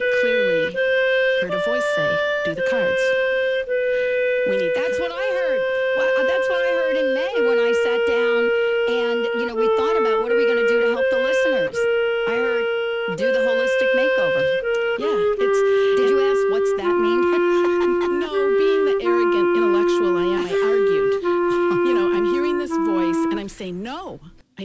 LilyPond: \new Staff \with { instrumentName = "clarinet" } { \time 4/4 \tempo 4 = 82 b'4 c''4 d''4. c''8~ | c''4 b'2 c''4~ | c''2 ais'2~ | ais'4 a'4 ais'4 c''4 |
ais'2 c''2 | ais'8 gis'8 g'2 f'4~ | f'4 g'4 f'2 | g'4 f'2 e'4 | }